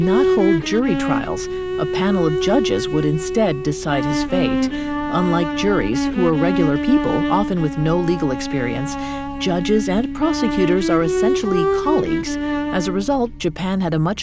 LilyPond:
\new Staff \with { instrumentName = "viola" } { \time 4/4 \tempo 4 = 147 fis'4 e'8 dis'8 cis'4 fis'4~ | fis'1~ | fis'4. d'4 c'4 d'8~ | d'2~ d'8 cis'8 b8 cis'8~ |
cis'8 d'2 cis'4.~ | cis'1~ | cis'4 d'4. e'8 fis'4 | g'4 fis'8 e'8 d'2 | }